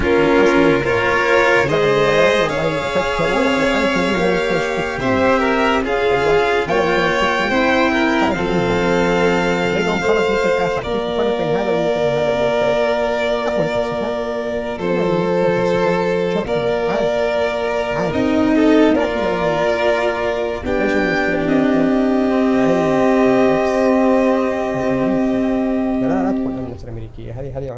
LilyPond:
<<
  \new Staff \with { instrumentName = "violin" } { \time 4/4 \tempo 4 = 72 ais'4 cis''4 dis''4 f''4~ | f''2 e''4 f''4 | g''2 f''2~ | f''4 d''2.~ |
d''4.~ d''16 c''2 d''16~ | d''4.~ d''16 dis''4 d''4~ d''16~ | d''8. g''4 dis''2~ dis''16~ | dis''1 | }
  \new Staff \with { instrumentName = "violin" } { \time 4/4 f'4 ais'4 c''4 cis''4~ | cis''2 c''8 ais'8 gis'4 | cis''4 c''8 ais'8 a'2 | c''4 ais'2.~ |
ais'4.~ ais'16 a'2 ais'16~ | ais'2~ ais'16 a'8 ais'4~ ais'16~ | ais'8. g'2.~ g'16~ | g'1 | }
  \new Staff \with { instrumentName = "cello" } { \time 4/4 cis'4 f'4 gis'2~ | gis'4 g'2 f'4~ | f'4 e'4 c'2 | f'1~ |
f'1~ | f'4.~ f'16 dis'4 f'4~ f'16~ | f'8. d'2 c'4~ c'16~ | c'1 | }
  \new Staff \with { instrumentName = "tuba" } { \time 4/4 ais2 gis4 cis'4 | c'4 ais4 c'4 cis'4 | ais4 c'4 f2 | a4 ais2.~ |
ais4.~ ais16 f2 ais16~ | ais4.~ ais16 c'4 ais4~ ais16~ | ais8. b4 c'2~ c'16~ | c'1 | }
>>